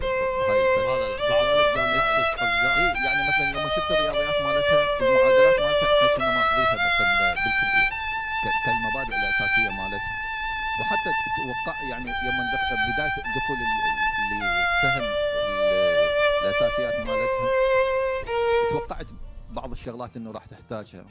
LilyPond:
\new Staff \with { instrumentName = "violin" } { \time 4/4 \tempo 4 = 102 c''2 d''4 e''4 | f''4 g''4 dis''4 d''4~ | d''8 c''4 d''4 e''4 f''8~ | f''8 g''4 a''2 g''8~ |
g''8 a''2.~ a''8~ | a''8 g''2 a''4.~ | a''8 f''4 d''2~ d''8~ | d''4 c''2 ais'4 | }